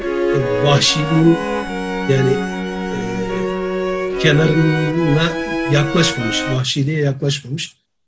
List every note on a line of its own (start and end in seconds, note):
0.00 0.40 C#4
0.00 0.42 F4
0.00 0.82 G#4
0.00 0.82 C#5
0.40 0.81 B3
0.40 0.84 D#4
0.82 1.23 A#3
0.82 3.28 C#4
0.82 1.23 C#5
0.82 3.28 F#5
1.23 1.65 G#3
1.23 1.66 B4
1.66 4.11 F#3
1.66 2.08 A#4
2.10 2.49 G#4
2.49 4.13 A#4
3.28 4.92 F#4
3.28 4.11 C#5
4.11 4.52 C#4
4.11 5.74 B4
4.11 4.31 D#5
4.31 4.92 F#5
4.53 4.93 D#4
4.93 5.75 E4
4.93 6.18 E4
4.93 5.74 G#5
5.74 6.16 A#3
5.74 6.15 C#5
5.74 6.56 F#5
6.17 6.57 C4
6.17 6.57 D#4
6.17 6.57 D#5